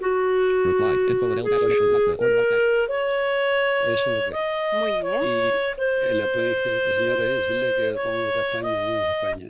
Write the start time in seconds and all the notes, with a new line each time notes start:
0.00 F#4
1.42 G#4
2.17 A#4
2.88 C#5
4.31 D#5
5.02 C#5
5.77 C5
7.94 C#5
8.62 D#5